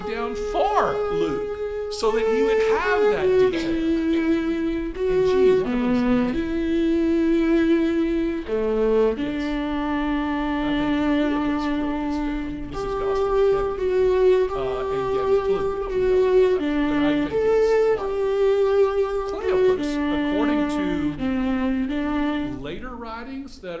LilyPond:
\new Staff \with { instrumentName = "viola" } { \time 4/4 \tempo 4 = 85 gis'2. a'4 | gis'8 fis'8 e'2 fis'4 | b4 e'2. | a4 d'2.~ |
d'2 g'4. fis'8~ | fis'8 g'2 fis'4 d'8~ | d'8 a'4 g'2 fis'8 | d'2 c'4 d'4 | }